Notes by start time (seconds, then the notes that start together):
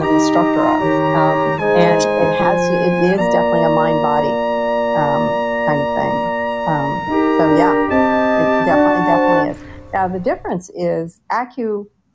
0.00 D#4 G4 D#5 A#5
0.58 F4
0.79 D#3 G4 C#5
1.58 G#3 D#4 C5 G#5
2.37 F3 F4
3.14 A#3 D5 A#5
7.07 D#4 G4 A#4
7.48 D4
7.87 C4 D#5 A5
8.67 D4 F#4 D5
9.10 C5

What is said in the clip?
an instructor of, um, and it has it is definitely a mind body um, kind of thing. Um, so yeah, it definitely it definitely is. Now the difference is acu